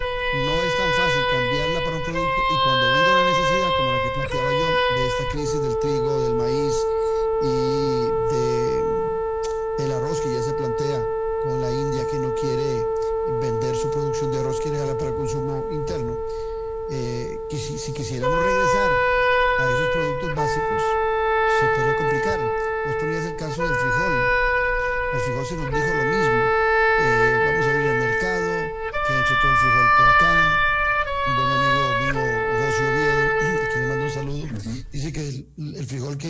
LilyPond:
\new Staff \with { instrumentName = "oboe" } { \time 4/4 \tempo 4 = 56 b'2 c''2 | b'4 a'2.~ | a'1~ | a'1~ |
a'4 b'2 a'4~ | a'2 b'2 | a'2. d''4~ | d''4 cis''4 a'2 | }